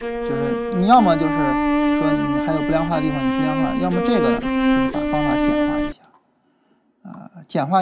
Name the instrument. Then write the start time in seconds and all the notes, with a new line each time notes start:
viola
0.00 A#3
0.98 D4
2.92 C4
3.92 A#3
4.41 C4
4.93 D4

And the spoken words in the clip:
就是你要么就是。说你还有不量化的地方，你去量化。要么这个呢，就是把方法简化一下，啊，简化。